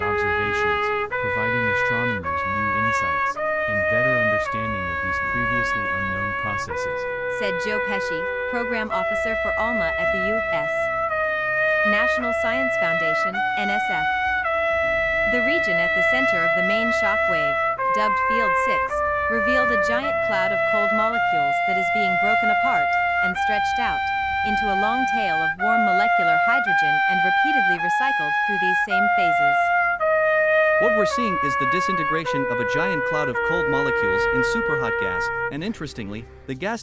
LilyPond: \new Staff \with { instrumentName = "trumpet" } { \time 4/4 \tempo 4 = 54 gis'4 b'4 cis''4 dis''4 | cis''2 b'2 | e''2 dis''4 e''4 | fis''4 e''2. |
c''4 d''4 e''4 f''4~ | f''4 g''2 f''4 | g''4 gis''4 f''4 dis''4 | cis''4 b'4 ais'2 | }